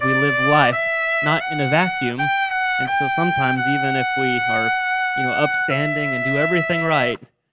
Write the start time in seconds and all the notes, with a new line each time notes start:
0.00 D5
0.72 E5
1.40 F#5
2.18 G5
2.51 F#5
2.87 G5
3.57 F#5
5.70 E5